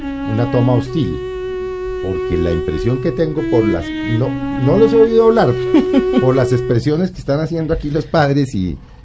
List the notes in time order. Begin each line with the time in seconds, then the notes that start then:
0.00 C#4
0.85 F#4
3.37 E4
3.80 D#4
4.23 C#4
5.07 F#4